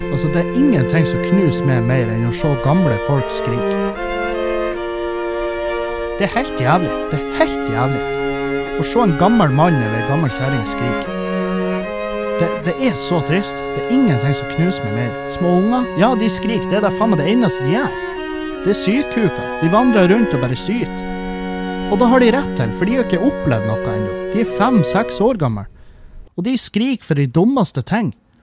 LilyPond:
<<
  \new Staff \with { instrumentName = "violin" } { \time 4/4 \tempo 4 = 76 c''2. d''4 | dis''4 f''8 dis''8 d''2 | dis''4 f''2~ f''8 fis''8 | gis''4 fis''8 f''8 dis''2 |
f''1 | ais''1 | gis''2 fis''2~ | fis''4 cis''2 dis''4 | }
  \new Staff \with { instrumentName = "violin" } { \time 4/4 a'2. ais'4~ | ais'4 c''4 ais'2 | gis'1~ | gis'4 cis''2 c''4 |
cis''1~ | cis''2. dis''4~ | dis''4 cis''8 b'8 ais'2~ | ais'2. b'4 | }
  \new Staff \with { instrumentName = "viola" } { \time 4/4 f'1 | g'4 f'2. | dis'4 cis'2. | dis'4 cis'4 ais'4 gis'4~ |
gis'1 | fis'1~ | fis'4 f'4 cis'2~ | cis'2 fis'2 | }
  \new Staff \with { instrumentName = "cello" } { \time 4/4 f2. ais4 | a8 g8 a4 ais2 | c'4 cis'4 cis4 cis'4 | c'4 ais8 gis8 fis4 gis4 |
cis1 | fis2 fis'8 f'8 dis'8 cis'8 | b4 cis'4 fis2~ | fis2. b,4 | }
>>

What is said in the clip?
Altså, det er ingenting som knuser meg mer enn å se gamle folk skrike. Det er helt jævlig. Det er helt jævlig. Å se en gammel mann eller en gammel kjerring skrike. Det, det er så trist. Det er ingenting som knuser meg mer. Små unger, ja, de skriker. Det er da faen meg det eneste de gjør. Det er sytkuker. De vandrer rundt og bare syter. Og da har de rett til, for de har ikke opplevd noe ennå. De er fem-seks år gamle. Og de skriker for de dummeste ting.